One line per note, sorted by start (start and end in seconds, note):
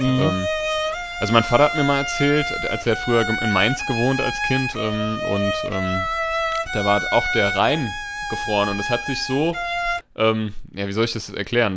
0.00 0.92 D#5
0.92 2.83 F5
2.86 3.78 F#5
3.78 4.73 G#5
4.75 5.70 D#5
5.71 6.66 E5
6.66 7.61 F#5
7.62 9.52 G#5
9.53 10.00 F5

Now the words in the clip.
Mhm. Ähm, also mein Vater hat mir mal erzählt, als er hat früher in Mainz gewohnt als Kind ähm, und ähm, da war auch der Rhein gefroren und das hat sich so, ähm, ja, wie soll ich das erklären?